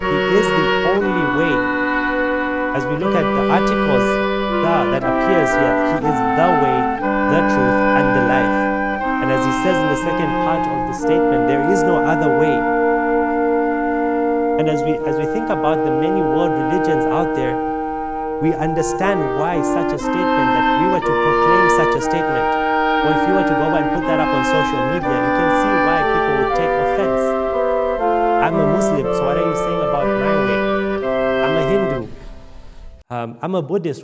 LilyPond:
<<
  \new Staff \with { instrumentName = "flute" } { \time 4/4 \tempo 4 = 60 cis''4 b'2 d''4~ | d''4 e''4 fis''4 g''4~ | g''2 gis''4 f''4~ | f''2. g''4~ |
g''1 | a''4 ais''4 g''2 | gis''4 g''4. f''8 e''4 | f''8 e''8 d''2 e''4 | }
  \new Staff \with { instrumentName = "oboe" } { \time 4/4 ais'4 fis'2 b'4~ | b'4 g'4 a'4 b'4~ | b'4 c''2 ais'4~ | ais'1~ |
ais'1 | c''4 d''4 ais'2 | c''4 d''2 c''4~ | c''2 b'4 c''4 | }
  \new Staff \with { instrumentName = "clarinet" } { \time 4/4 fis'4 d'2 g'4~ | g'8 f'8 e'8 d'8 c'4 d'4~ | d'4 dis'2 d'4~ | d'2. dis'4~ |
dis'2~ dis'8. f'16 g'8 f'8 | dis'4 f'4 dis'2~ | dis'4 d'4 g'2 | f'8 g'8 a'4 g'2 | }
  \new Staff \with { instrumentName = "bassoon" } { \time 4/4 fis4 b2 g4~ | g4 c'8 b8 a4 g4~ | g4 c'4 f4 ais4~ | ais2. dis4~ |
dis2. dis'8 d'8 | c'4 ais4 dis'4 d'4 | c'4 b4 a8 b8 c'8 b8 | a8 g8 f4 g4 c4 | }
>>